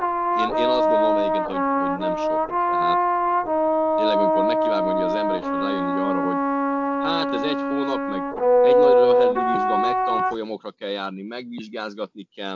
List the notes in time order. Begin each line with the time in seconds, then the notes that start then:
0.00 F4
0.51 D#4
1.49 C#4
1.99 D#4
2.49 F4
3.45 D#4
5.41 C#4
8.38 B3
9.34 F#4